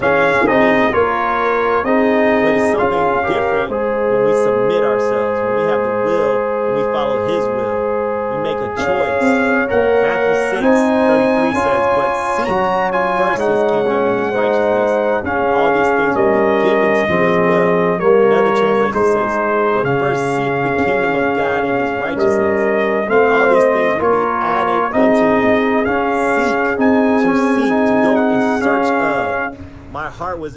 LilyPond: <<
  \new Staff \with { instrumentName = "trumpet" } { \time 4/4 \tempo 4 = 65 f''8 dis''8 cis''4 dis''4 f''4 | dis''1~ | dis''4. f''4 fis''4 gis''8~ | gis''4. ais''8 gis''8 fis''4.~ |
fis''8 f''4 dis''2 cis''8~ | cis''8 c''4 f''2~ f''8 | dis''4 f''8 dis''8 cis''4 dis''4 | f''4 gis''4. fis''8 f''4 | }
  \new Staff \with { instrumentName = "horn" } { \time 4/4 gis'4 ais'4 gis'4. ais'8 | c''1~ | c''4. cis''2 c''8~ | c''8 cis''2. c''8~ |
c''8 gis'4 ais'4 gis'4 ais'8~ | ais'8 gis'2.~ gis'8 | ais'4 c''4 ais'4 gis'4~ | gis'1 | }
  \new Staff \with { instrumentName = "trombone" } { \time 4/4 cis'8 dis'8 f'4 dis'4 f'8 g'8 | gis'1~ | gis'2~ gis'8 ais'4 dis'8~ | dis'8 f'4 fis'8 f'8 dis'8 cis'8 dis'8~ |
dis'8 cis'2 c'4 ais8~ | ais8 dis'4 cis'2~ cis'8~ | cis'4 c'4 f'4 dis'4 | cis'4 dis'8 cis'8 dis'4 cis'4 | }
  \new Staff \with { instrumentName = "tuba" } { \time 4/4 cis'8 c'8 ais4 c'4 cis'4 | gis1~ | gis4. cis'8 c'8 ais4 c'8~ | c'8 cis'4 fis4 gis4.~ |
gis8 cis'4 g4 f4 g8~ | g8 gis4 cis4 cis'4. | g4 a4 ais4 c'4 | cis'4 c'2 cis'4 | }
>>